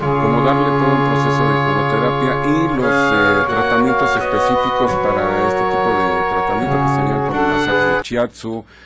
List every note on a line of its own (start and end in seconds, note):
0.00 2.80 C#3
0.00 2.79 F4
0.00 2.78 G#4
0.00 2.80 C#5
2.78 3.11 C#4
2.78 3.47 G#4
2.78 4.52 C#5
2.78 3.47 F5
3.11 3.46 B3
3.47 4.16 A#3
3.47 7.66 F#4
3.47 3.82 F#5
3.86 4.19 F5
4.18 4.88 B3
4.18 4.87 D#5
4.52 5.21 B4
4.87 6.63 F#3
4.87 7.31 C#5
5.23 6.62 A#4
6.63 7.31 C#3
6.63 7.32 G#4
7.31 8.01 D4
7.31 7.66 A4
7.31 8.02 F#5
7.66 8.02 G#4
7.66 8.01 B4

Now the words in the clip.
como darle todo un proceso de jugoterapia y los eh, tratamientos específicos para este tipo de tratamiento que serían con masajes de chiatsu,